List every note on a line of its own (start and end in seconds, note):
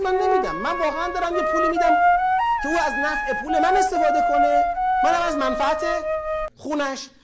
0.03 0.42 F#4
0.42 1.29 C#5
1.30 1.73 D#5
1.74 2.17 F5
2.17 2.38 F#5
2.38 2.57 A#5
2.57 3.44 G#5
3.46 3.89 F#5
3.90 4.74 F5
4.74 5.17 F#5
5.19 6.48 D#5